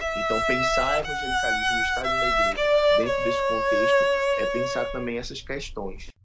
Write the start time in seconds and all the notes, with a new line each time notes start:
0.00 E5
1.04 F#5
2.03 E5
2.56 D5
3.05 C#5